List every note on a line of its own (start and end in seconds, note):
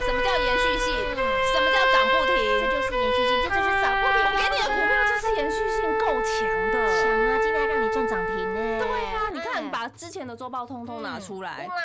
0.00 1.16 B4
1.16 2.91 C5
2.91 3.49 B4
3.49 4.65 G4
4.67 5.22 G#4
5.22 9.30 A4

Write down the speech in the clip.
什么叫延续性？嗯什么叫涨不停这？就是延续性，这就是涨不停，我给你的股票就是延续性够强的。强啊！今天还让你赚涨停呢。对啊，你看哎把之前的周报通通拿出来